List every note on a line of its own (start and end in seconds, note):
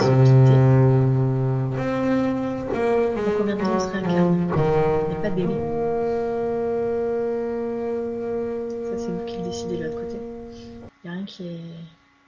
0.00 1.77 C3
1.77 2.68 C4
2.73 3.15 A#3
3.15 3.60 G#3
3.60 4.05 F#3
4.05 4.51 F3
4.55 5.43 D#3
5.43 10.88 A#3